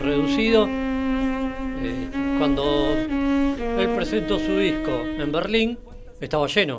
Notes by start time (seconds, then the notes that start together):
0.00 C#4
0.44 C4
2.12 C#4
2.63 D#4
3.08 C#4
3.58 A#3
4.05 D#4